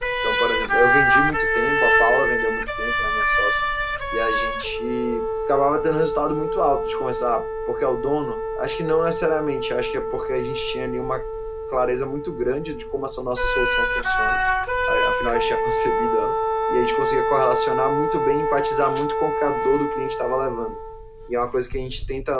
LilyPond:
\new Staff \with { instrumentName = "oboe" } { \time 4/4 \tempo 4 = 90 b'4 g'4 a'2 | d''2 cis''4 a'4~ | a'1~ | a'1~ |
a'1 | b'4 fis'4 b'4 a'4~ | a'1~ | a'1 | }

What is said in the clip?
Então, por exemplo, eu vendi muito tempo, a Paula vendeu muito tempo, né, minha sócia, e a gente acabava tendo um resultado muito alto de começar, porque é o dono. Acho que não necessariamente, acho que é porque a gente tinha ali uma clareza muito grande de como essa nossa solução funciona. Afinal, a gente tinha concebido ela. E a gente conseguia correlacionar muito bem, empatizar muito com a dor do cliente estava levando. E é uma coisa que a gente tenta